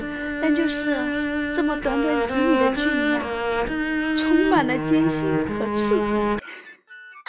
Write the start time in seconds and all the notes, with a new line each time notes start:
0.00 D4
1.83 A#3
2.29 C4
2.75 D4
3.21 A#3
3.67 D#4
4.55 D#3
5.48 G#3